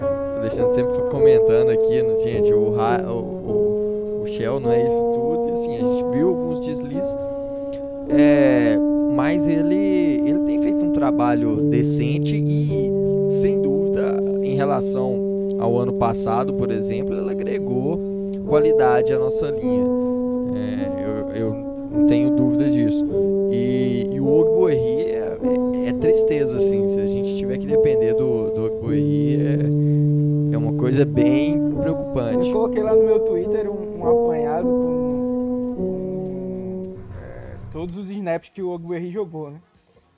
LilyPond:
\new Staff \with { instrumentName = "tuba" } { \time 4/4 \tempo 4 = 52 cis'8 b8 a4 gis8 fis8 gis4 | ais4 b4 cis'4 d'4~ | d'2 d4 g4~ | g1 |
a4 b4 cis'4 d'4 | g4 a4 b8 a8 g4 | a4 d2 d'8 cis'8 | b8 a8 gis8 ais8 b4 fis4 | }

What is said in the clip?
o Alexandre sempre comentando aqui, né, gente, o, o, o Shell não é isso tudo. E assim, a gente viu alguns deslizes. É, mas ele, ele tem feito um trabalho decente e, sem dúvida, em relação ao ano passado, por exemplo, ele agregou qualidade à nossa linha. É, eu, eu não tenho dúvidas disso. E, e o Ogbuerri é, é, é tristeza, assim. Se a gente tiver que depender do, do Ogbuerri, é, é uma coisa bem Eu preocupante. coloquei lá no meu Twitter um, um apanhado com, com é, todos os snaps que o Ogbuerri jogou, né?